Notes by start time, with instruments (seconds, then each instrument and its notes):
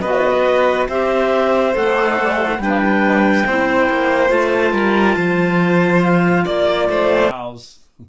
0.00 cello B3, clarinet F#4 D#5, violin B4
0.88 cello C4, clarinet G4 E5, violin C5
1.72 cello A3, clarinet A4 F#5
2.58 cello G3, clarinet D4 G5, violin B4
3.46 cello C4, clarinet E4, violin C5
3.89 cello A#3
4.27 cello A3, clarinet F4 A5
4.72 cello G3, violin A#4
5.15 cello F3, violin C5
6.02 clarinet F5
6.45 cello A#3, violin D5, clarinet D5
6.88 cello A3, violin C5